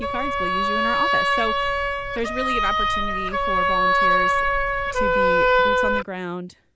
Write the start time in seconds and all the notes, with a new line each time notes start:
0.00 C#5
2.23 D#5
3.31 C#5
4.94 B4